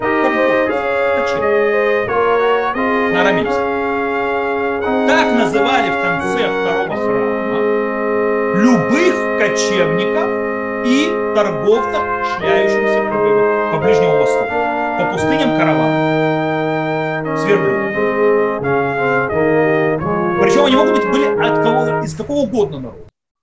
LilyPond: <<
  \new Staff \with { instrumentName = "trumpet" } { \time 4/4 \tempo 4 = 87 dis''4 f''4 dis''4 cis''4 | dis''4 f''2 fis''4 | f''4 fis''4 dis''2~ | dis''1~ |
dis''4 c''4 dis''4 c''4 | f''2 g''2~ | g''4 dis''2 f''4 | dis''4 cis''4 c''4 ais'4 | }
  \new Staff \with { instrumentName = "horn" } { \time 4/4 ais'8 c''8 cis''4. c''8 ais'4 | gis'1~ | gis'4 ais'4 gis'2~ | gis'1~ |
gis'2 ais'4 gis'4 | c''4 ais'2.~ | ais'2 gis'2~ | gis'8 g'8 f'4 dis'8 gis'4. | }
  \new Staff \with { instrumentName = "trombone" } { \time 4/4 g'4 gis'2 f'8 fis'8 | f'8 dis'8 cis'2 dis'4 | cis'2 c'2~ | c'1~ |
c'4 f'4 dis'2~ | dis'4 d'4 dis'2~ | dis'4 cis'4 c'4 cis'8 c'8 | ais4 gis8 ais8 c'8 cis'8 dis'4 | }
  \new Staff \with { instrumentName = "tuba" } { \time 4/4 dis'4 cis'4 gis4 ais4 | c'4 cis'2 c'4 | cis'4 fis4 gis2~ | gis1~ |
gis2 g4 gis4 | a4 ais4 dis2~ | dis4. g8 gis4 cis4 | dis4 f8 g8 gis4 dis4 | }
>>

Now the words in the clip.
торговец, кочевник. На арамейском. Так называли в конце второго храма любых кочевников, и торговцах, шляющимся по, по Ближнему Востоку, по пустыням караванами, с верблюдами. Причем они могут быть были от кого, из какого угодно народа.